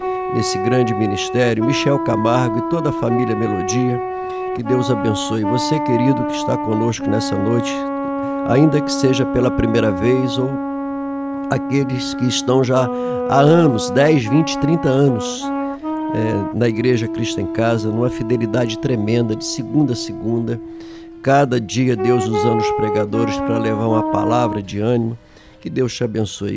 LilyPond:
\new Staff \with { instrumentName = "saxophone" } { \time 4/4 \tempo 4 = 78 fis'2 e'2 | fis'2 cis'4 d'4~ | d'4 cis'2.~ | cis'1~ |
cis'8 b2 cis'4 b8 | cis'8 dis'4 e'2~ e'8~ | e'1~ | e'8 fis'8 gis'4 cis'4 dis'4 | }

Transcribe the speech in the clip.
nesse grande ministério, Michel Camargo e toda a família Melodia. Que Deus abençoe você, querido, que está conosco nessa noite, ainda que seja pela primeira vez ou aqueles que estão já há anos 10, 20, 30 anos é, na Igreja Cristo em Casa, numa fidelidade tremenda, de segunda a segunda. Cada dia Deus usando os pregadores para levar uma palavra de ânimo. Que Deus te abençoe.